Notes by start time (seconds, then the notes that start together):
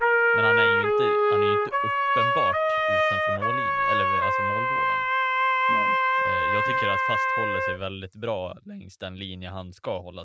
0.00 A#4
0.83 G#4
1.71 C#5
2.52 D#5
3.40 C#5
4.21 C5